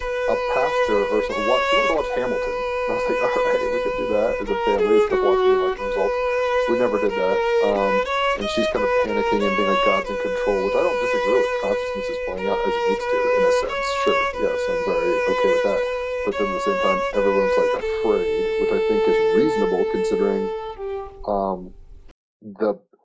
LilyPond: \new Staff \with { instrumentName = "violin" } { \time 4/4 \tempo 4 = 91 b'2 cis''4 b'4~ | b'2~ b'8. ais'8 gis'8 fis'16~ | fis'8. b'2 ais'4 b'16~ | b'16 cis''8 dis''8 b'8 ais'8 cis''4 b'8.~ |
b'2~ b'8. ais'4 b'16~ | b'8. cis''4 b'2~ b'16~ | b'8. cis''4~ cis''16 b'4 a'4~ | a'2.~ a'8 g'8 | }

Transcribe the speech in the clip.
a pastor or so." What she wanted to watch Hamilton, and I was like, "All right, we could do that as a family instead of watching the election results." We never did that. Um, and she's kind of panicking and being like God's in control, which I don't disagree with. Consciousness is playing out as it needs to, in a sense. Sure, yes, I'm very okay with that. But then at the same time, everyone's like afraid, which I think is reasonable considering um, the